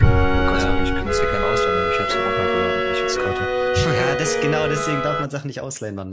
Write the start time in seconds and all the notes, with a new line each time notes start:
0.00 F#3 C#4 A#4 F#5
1.05 G#3 G#4 B4 E5
2.07 A#3 F#4 C#5
3.14 B3 B4 D#5
4.19 A#3 G#4
4.74 G#3 E5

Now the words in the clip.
Ich wollte sagen, ähm, ich könnte es hier gerne ausleihen, aber ich habe es runtergeladen und nicht als Karte. ja, das genau, deswegen darf man Sachen nicht ausleihen, Mann.